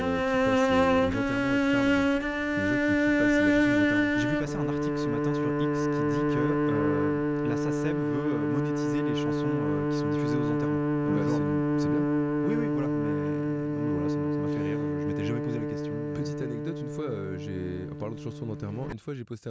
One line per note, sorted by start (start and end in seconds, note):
0.00 1.11 C4
1.13 2.21 C#4
2.21 4.43 D4
4.45 18.90 D3